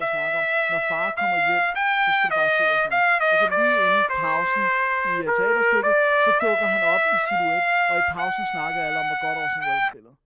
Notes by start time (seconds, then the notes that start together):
0.00 E5
1.16 F5
1.75 G5
2.30 D#5
2.90 F5
3.20 D#5
3.50 D5
4.09 C5
5.26 A#4
5.82 D5
6.40 E5
7.26 F5
8.17 F#5
9.61 G5